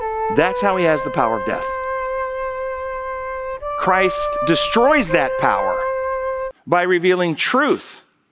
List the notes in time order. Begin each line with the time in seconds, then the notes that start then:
0.00 A4
0.35 B4
0.71 C5
3.60 D5
5.08 C5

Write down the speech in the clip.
That's how he has the power of death. Christ destroys that power by revealing truth